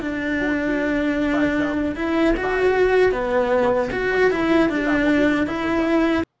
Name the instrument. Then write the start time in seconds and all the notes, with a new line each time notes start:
cello
0.00 D4
1.95 E4
2.36 F#4
3.11 B3
3.91 F#4
4.30 E4
4.69 D4
5.47 E4